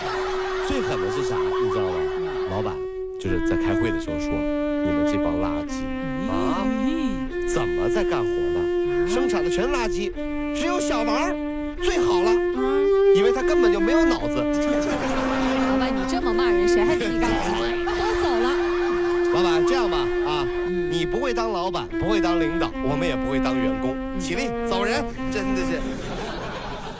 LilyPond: \new Staff \with { instrumentName = "viola" } { \time 4/4 \tempo 4 = 74 fis'1 | e'4 d'2 c'4~ | c'4 f'2.~ | f'8 d'2 f'4 g'8~ |
g'8 f'8 e'8 d'4 c'4. | f'4 e'8 f'2~ f'8~ | f'2. e'4 | c'2 ais4 c'4 | }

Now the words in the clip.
最狠的是啥？你知道吗？老板就是在开会的时候说：“你们这帮垃圾啊，怎么在干活的？生产的全是垃圾，只有小王最好了。嗯，因为他根本就没有脑子。老板，你这么骂人，谁还给你干活？都走了。老板，这样吧，啊，你不会当老板，不会当领导，我们也不会当员工，起立走人，真的是。